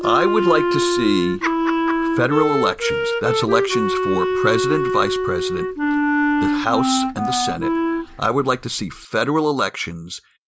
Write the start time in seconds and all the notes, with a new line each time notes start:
0.00 F4
1.40 E4
2.27 A4
2.79 A#4
3.22 A4
3.46 G4
3.67 F#4
5.75 D4
6.66 C4
7.13 B3
7.57 E4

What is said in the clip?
I would like to see federal elections. That's elections for president, vice president, the House, and the Senate. I would like to see federal elections